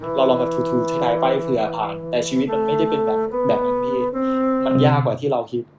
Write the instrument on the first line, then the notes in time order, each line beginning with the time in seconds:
bassoon
0.00 E3
2.47 A3
3.30 B3
4.12 C4